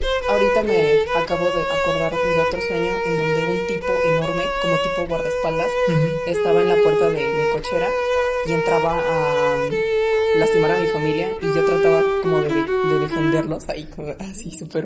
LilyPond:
\new Staff \with { instrumentName = "violin" } { \time 4/4 \tempo 4 = 142 c''8 b'4 a'4 b'8 cis''4~ | cis''4 b'4 ais'2~ | ais'4 b'4 cis''2 | b'2. gis'4~ |
gis'4 ais'4 b'2 | ais'4 b'2 a'4~ | a'2. g'4~ | g'4 fis'8 e'8 fis'4 e'4 | }